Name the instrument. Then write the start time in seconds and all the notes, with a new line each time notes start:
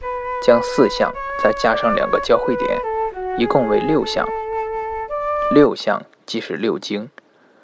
flute
0.01 B4
1.14 C#5
1.71 D5
1.98 C#5
2.28 B4
2.83 A4
3.12 F#4
3.40 G#4
4.01 A4
5.08 D5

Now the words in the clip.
将四象再加上两个交汇点，一共为六象。六象即是六经。